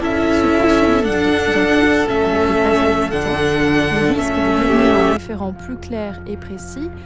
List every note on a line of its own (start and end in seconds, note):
0.00 1.03 C#4
0.00 1.03 E4
0.00 4.66 A4
0.00 1.04 E5
1.03 2.06 D4
1.03 2.08 F#5
2.07 3.11 A3
2.07 3.10 C#4
2.07 3.10 E5
3.10 4.14 D3
3.10 4.16 D4
3.10 4.14 F#5
4.14 5.17 A3
4.14 5.17 C#4
4.14 5.17 E5
4.66 5.17 G4